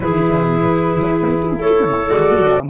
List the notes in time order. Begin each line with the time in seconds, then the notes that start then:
0.00 E3 E4 G#4 B4
1.57 A3 A4 C#5
2.08 G#3 F#4 D5
2.33 F#3